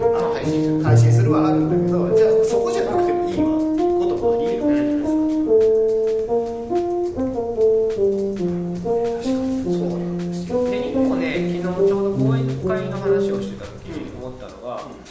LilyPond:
\new Staff \with { instrumentName = "tuba" } { \time 4/4 \tempo 4 = 143 ais4 dis4 ais,4 dis4 | f4 a4 ais4 f'4 | dis'4 f'4 ais4 d'4 | dis'4 a2 ais4 |
f'4 c'8 ais8 a4 g4 | f4 ais4 c'4 f4~ | f4 b4 c'4 f4 | g4 c4 fis4 g4 | }